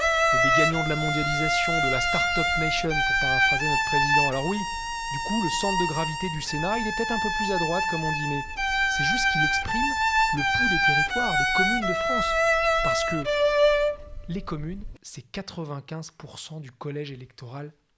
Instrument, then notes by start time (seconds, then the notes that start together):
violin
0.00 E5
0.72 F5
2.90 G5
3.59 A5
4.31 A#5
6.47 A5
8.56 G5
9.67 A5
10.37 G5
11.10 F#5
11.81 E5
13.24 D5